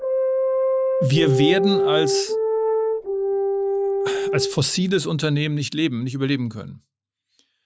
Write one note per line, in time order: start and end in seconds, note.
0.00 1.12 C5
1.12 2.25 G4
2.26 3.02 A4
3.04 4.56 G4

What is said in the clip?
wir werden als, als fossiles Unternehmen nicht leben, nicht überleben können.